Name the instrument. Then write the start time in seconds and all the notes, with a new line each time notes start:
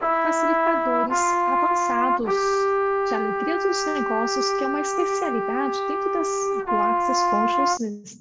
trombone
0.02 E4
1.10 F4
2.26 G4
6.66 F4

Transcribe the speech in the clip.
facilitadores avançados de alegria dos negócios, que é uma especialidade dentro das, do Access Consciousness,